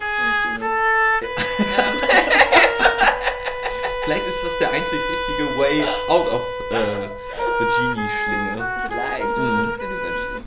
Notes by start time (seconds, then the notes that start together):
0.00 G#4
0.61 A4
1.22 B4
2.45 A#4
3.08 B4
7.37 A#4
7.95 G#4
8.58 F#4
8.89 G#4
9.18 A#4
9.78 B4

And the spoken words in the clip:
ah, Genie. Äh. Ähm, Vielleicht ist das der einzig richtige Way out of äh, the Genie-Schlinge. vielleicht, was würdest du dir wünschen?